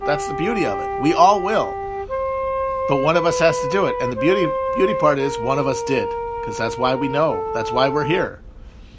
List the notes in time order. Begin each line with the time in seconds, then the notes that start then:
0.00 G4
2.07 C5
3.10 B4
4.14 C5
5.16 A#4
7.24 A4